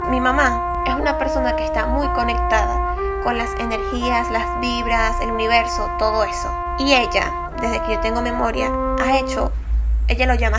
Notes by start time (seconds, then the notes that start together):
0.00 F4
1.01 D#4
2.01 F4
2.96 G4
4.00 F4
7.51 E4
8.51 C4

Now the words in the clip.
Mi mamá es una persona que está muy conectada con las energías, las vibras, el universo, todo eso. Y ella, desde que yo tengo memoria, ha hecho, ella lo llama